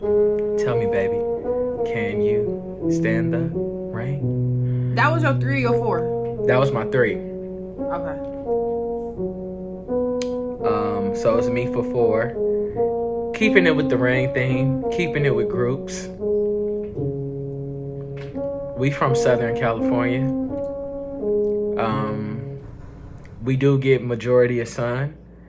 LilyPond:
\new Staff \with { instrumentName = "tuba" } { \time 4/4 \tempo 4 = 85 gis4 ais4 b8 ais8 gis8 fis8 | e4 fis4 b,2 | ais4 gis4 fis4 cis'4 | ais4 fis4 b4 ais4 |
b4 ais8 gis8 ais4 c'4 | cis'8 c'8 ais8 gis8 fis4 gis4 | cis2 cis'4 ais4 | c'4 cis'4 gis4 cis4 | }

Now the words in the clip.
Tell me, baby, can you stand the rain? That was your three or four. That was my three. Okay. Um, so it's me for four. Keeping it with the rain theme, keeping it with groups. We from Southern California. Um, we do get majority of sun.